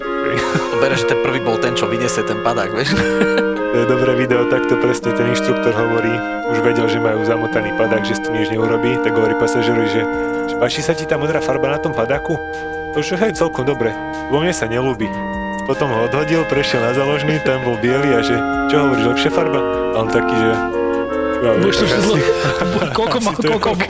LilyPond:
<<
  \new Staff \with { instrumentName = "clarinet" } { \time 4/4 \tempo 4 = 84 cis''1 | ais'4 c''4 ais'4 dis''4 | f''2 g''2 | f''2. g''4~ |
g''1~ | g''4 ais''4 gis''2~ | gis''4 f''2 dis''4 | f''4 cis''2 c''4 | }
  \new Staff \with { instrumentName = "clarinet" } { \time 4/4 gis'4 ais'4 gis'2 | ais'4 gis'4 f'4 ais'4 | c''4 ais'2.~ | ais'1~ |
ais'1~ | ais'2 c''2~ | c''4 gis'2 fis'4 | f'4. a'8 ais'4 a'4 | }
  \new Staff \with { instrumentName = "clarinet" } { \time 4/4 f'1 | dis'2 d'4 dis'4~ | dis'4 d'4 dis'2 | d'2. dis'4~ |
dis'1~ | dis'1~ | dis'4 cis'2. | c'4 cis'8 dis'8 f'2 | }
  \new Staff \with { instrumentName = "bassoon" } { \time 4/4 cis'8 c'8 ais4 f2 | g4 gis2 g4 | gis4 ais4 dis8 f8 g8 dis8 | ais2. dis4~ |
dis2. dis'4~ | dis'4 g4 gis2~ | gis4 cis4 cis'4 ais4 | a4 ais8 c'8 cis'8 dis'8 f'4 | }
>>